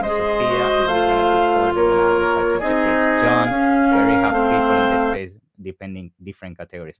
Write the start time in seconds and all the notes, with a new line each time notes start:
0.00 G#3 G#4 C5 D#5
0.46 F#4
0.86 A3 F4 F5
1.74 A#3 A#4 C#5
2.59 C4 D#4 G#4 D#5
3.44 C#4 F5
3.90 A#4
4.29 A3 C4 C5